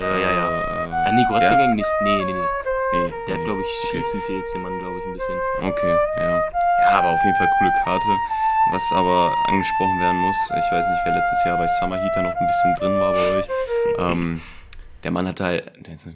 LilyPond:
\new Staff \with { instrumentName = "flute" } { \time 4/4 \tempo 4 = 136 dis''2 fis''4 f''4 | dis''4 cis''4 c''4 ais'4~ | ais'2.~ ais'8. c''16~ | c''8. d''4 dis''4 f''4 g''16~ |
g''4.~ g''16 ais''4 a''4 ais''16~ | ais''4.~ ais''16 a''2 f''16~ | f''2. e''4 | f''4 d''4. c''8 ais'4 | }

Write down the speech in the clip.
Äh, ja, ja. Aber, äh, Ah, nee, Goretzka ja? Gang nicht. Nee, nee, nee. Nee. Der hat, nee. glaube ich, Okay. Schießen fehlt dem Mann, glaube ich, ein bisschen. Okay, ja. Ja, aber auf jeden Fall coole Karte. Was aber angesprochen werden muss, ich weiß nicht, wer letztes Jahr bei Summer Heater noch ein bisschen drin war bei euch. ähm, der Mann hatte halt, der,